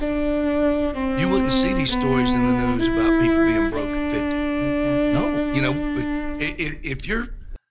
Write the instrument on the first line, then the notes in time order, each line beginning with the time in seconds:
viola
0.00 D4
0.94 C4
1.89 B3
2.79 E4
3.73 D4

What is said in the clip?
Yeah. you wouldn't see these stories in the news about people being broke at 50 exactly. No. you know i- i- if you're